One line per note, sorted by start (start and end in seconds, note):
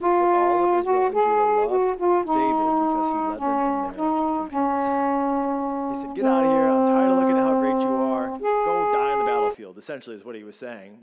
0.01 0.83 F4
0.83 1.11 F#4
1.11 1.67 G#4
1.67 1.95 F#4
1.97 2.24 F4
2.24 3.35 D#4
3.35 3.91 C#4
3.94 4.48 D#4
4.48 6.16 C#4
6.16 8.40 C4
8.40 9.52 G#4